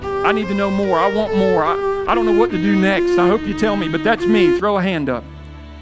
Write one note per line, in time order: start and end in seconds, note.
0.02 0.42 G4
0.42 0.84 C5
0.84 1.25 A#4
1.26 1.65 A4
1.65 2.06 G4
2.12 2.49 F4
2.49 2.91 D#4
2.95 3.34 F4
3.34 4.17 D#4
4.19 4.59 F4